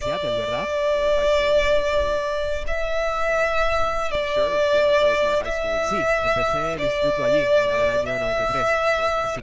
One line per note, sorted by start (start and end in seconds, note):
0.01 2.64 D5
2.67 4.11 E5
4.11 5.43 D5
5.44 6.76 E5
6.78 8.05 D5
8.05 9.37 E5